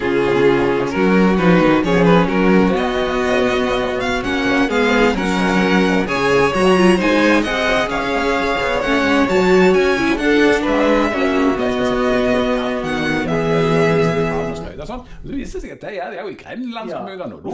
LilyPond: <<
  \new Staff \with { instrumentName = "violin" } { \time 4/4 \tempo 4 = 131 gis'2 ais'4 b'4 | cis''8 b'8 ais'4 dis''2~ | dis''8. f''8 fis''4 f''4 fis''8.~ | fis''4~ fis''16 gis''4 ais''4 gis''8.~ |
gis''16 fis''4 f''2 fis''8.~ | fis''16 a''4 gis''4 fis''4 e''8.~ | e''4~ e''16 dis''2~ dis''8. | fis''4 e''2. | }
  \new Staff \with { instrumentName = "violin" } { \time 4/4 f'2 fis'2 | gis'4 fis'2.~ | fis'2~ fis'16 gis'4 ais'8.~ | ais'4~ ais'16 cis''2 c''8.~ |
c''16 dis''4 cis''2~ cis''8.~ | cis''2~ cis''16 a'4 b'8.~ | b'16 fis'2.~ fis'8.~ | fis'4 gis'2. | }
  \new Staff \with { instrumentName = "viola" } { \time 4/4 cis'2. dis'4 | cis'2 b2~ | b4~ b16 cis'4 b4 cis'8.~ | cis'4~ cis'16 gis'4 fis'8 f'8 dis'8.~ |
dis'16 gis'2. cis'8.~ | cis'16 fis'4. e'8 d'4.~ d'16~ | d'16 cis'4 b2~ b8.~ | b1 | }
  \new Staff \with { instrumentName = "cello" } { \time 4/4 cis2 fis4 f8 dis8 | f4 fis4 b2~ | b4~ b16 ais4 gis4 fis8.~ | fis4~ fis16 cis4 fis4 gis8.~ |
gis16 c'4 cis'4. b8 a8 gis16~ | gis16 fis4 cis'4 d'4 gis8.~ | gis16 ais4 b2~ b8. | dis4 e2. | }
>>